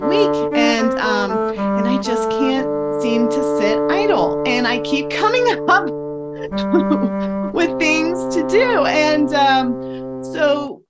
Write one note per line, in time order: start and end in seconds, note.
0.00 0.50 D3
0.50 0.76 D4
0.77 1.01 C4
1.01 1.26 B3
1.27 1.53 A3
1.56 2.03 G3
2.03 2.53 A3
2.53 6.47 D3
6.50 7.52 G3
7.53 10.68 C3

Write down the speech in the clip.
week and um and i just can't seem to sit idle and I keep coming up with things to do. And um, so